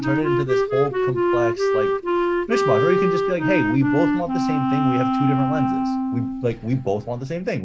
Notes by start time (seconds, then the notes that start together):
0.00 D#4
0.22 F4
0.46 G4
0.67 G#4
0.90 F#4
1.12 F4
1.56 G4
2.02 F4
2.47 G4
3.36 D#4
3.78 D4
4.25 C4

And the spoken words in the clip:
turn it into this whole complex like mishmash. Or you can just be like hey we both want the same thing. We have two different lenses. We like we both want the same thing.